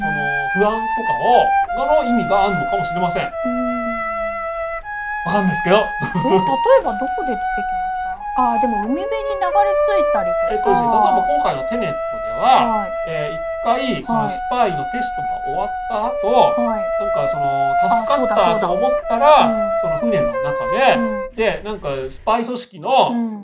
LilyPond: \new Staff \with { instrumentName = "flute" } { \time 4/4 \tempo 4 = 90 g''4 a''4 g''8 f''4.~ | f''4 e''2~ e''16 gis''8.~ | gis''4~ gis''16 ais''4 fis''4.~ fis''16~ | fis''16 gis''4 cis''4 d''4 e''8 fis''16 |
g''16 fis''4 e''2~ e''8.~ | e''4 fis''2. | d''4 e''4 f''4 e''4 | d''8 e''16 f''16 e''4 d''8 c''4. | }